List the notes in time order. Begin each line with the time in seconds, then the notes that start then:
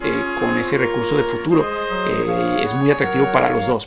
0.00 C#4 F4 G#4 C#5
0.37 C4
0.73 A#3 A#4
1.48 G#3 G#4 C5 D#5
1.89 F#3
2.26 F3 C#5 F5
2.62 C#3 F#5
2.80 G#5
3.00 F#3 A#4 F#5
3.36 F5